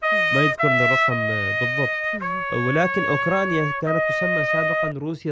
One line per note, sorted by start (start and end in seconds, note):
0.01 0.56 D#5
0.58 1.10 E5
1.10 2.19 D#5
2.20 3.84 C#5
3.85 4.92 D#5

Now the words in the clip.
نعم. ما يذكرن الرقم آه، بالضبط. ولكن أوكرانيا كانت تسمى سابقا روسيا